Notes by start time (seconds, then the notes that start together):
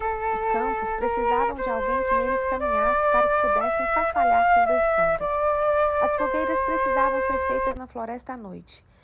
0.00 A4
1.00 A#4
1.57 C5
2.60 D5
3.60 E5
4.14 F5
4.66 E5
5.19 D5
6.18 C5